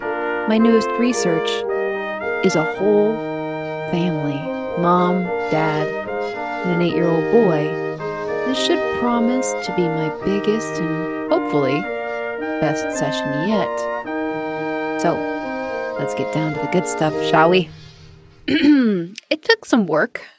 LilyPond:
<<
  \new Staff \with { instrumentName = "trumpet" } { \time 4/4 \tempo 4 = 109 ais'4 c''4 d''4 dis''4 | f''4 g''2.~ | g''4 f''4. dis''8 f''4~ | f''8 dis''2 c''8 d''8 dis''8~ |
dis''8 f''2 dis''4.~ | dis''8 f''2 g''4 a''8~ | a''8 ais''4 g''2~ g''8~ | g''4 f''2 dis''4 | }
  \new Staff \with { instrumentName = "horn" } { \time 4/4 f'2. g'4 | gis'8 ais'2.~ ais'8 | c''4. ais'4. c''8 ais'8 | gis'8 g'2 gis'4 g'8~ |
g'8 c''4 ais'2~ ais'8~ | ais'4. d''4 dis''4.~ | dis''8 d''4 ais'2~ ais'8 | c''2 ais'8 gis'8 g'4 | }
  \new Staff \with { instrumentName = "trombone" } { \time 4/4 d'4 c'4 ais4. dis'8~ | dis'8 d'8 dis'2.~ | dis'4. d'4 dis'4 d'8~ | d'8 ais2 dis'4.~ |
dis'4. d'4 g'4.~ | g'8 f'4 ais'2 c''8~ | c''8 f'4 dis'2~ dis'8~ | dis'2 d'4 ais4 | }
  \new Staff \with { instrumentName = "tuba" } { \time 4/4 ais4 a4 gis4 g4 | ais4 dis2 dis'8 d'8 | c'8 ais8 gis8 ais8 gis8 g8 gis8 ais8~ | ais8 dis2 gis8 ais8 c'8 |
ais8 gis4 ais4 dis4 dis'8~ | dis'8 d'4 ais4 dis'8. d'16 c'8~ | c'8 ais4 dis'8 dis8 dis'4 d'8 | c'8 ais8 gis4 ais4 dis4 | }
>>